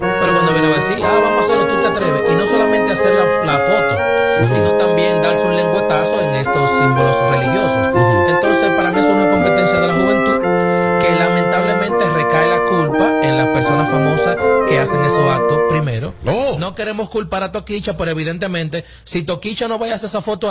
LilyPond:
<<
  \new Staff \with { instrumentName = "trumpet" } { \time 4/4 \tempo 4 = 121 cis''4 dis''4 c''4 cis''4 | dis''2. f''4 | g''4 gis''2.~ | gis''4 f''4 g''2 |
a''4 g''4 f''2 | e''4 f''2. | d''2 g''2~ | g''4 f''8 dis''8 d''8 dis''8 d''4 | }
  \new Staff \with { instrumentName = "horn" } { \time 4/4 ais'2 gis'4. g'8 | gis'2 c''4 cis''4~ | cis''4 c''2.~ | c''4 gis'4 cis''4 c''4~ |
c''2 d''2 | c''1 | ais'1 | dis''8 d''8 c''8 ais'8 a'4 ais'4 | }
  \new Staff \with { instrumentName = "trombone" } { \time 4/4 fis'2 dis'4 cis'4 | c'8 cis'8 dis'4 gis'2 | ais'4 dis'2.~ | dis'4 f'2 e'4 |
f'4 g'4 a'4 g'4~ | g'4 a'2. | f'2 dis'4. f'8 | g'4 c'4 f'2 | }
  \new Staff \with { instrumentName = "tuba" } { \time 4/4 fis8 f8 dis8 fis8 gis4 ais4 | gis8 ais8 c'4 gis4 cis'4 | ais4 gis2.~ | gis4 cis'8 c'8 ais4 c'4 |
f'4 e'4 d'4 b4 | c'4 f2. | ais2 dis'4. d'8 | c'8 ais8 a8 g8 f4 ais4 | }
>>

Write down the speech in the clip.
pero cuando viene a decir, ah, vamos a hacerlo, tú te atreves. Y no solamente hacer la, la foto, sino también darse un lengüetazo en estos símbolos religiosos. Entonces, para mí es una competencia de la juventud que lamentablemente recae la culpa en las personas famosas que hacen esos actos primero. No queremos culpar a Toquicha, pero evidentemente, si Toquicha no vaya a hacer esa foto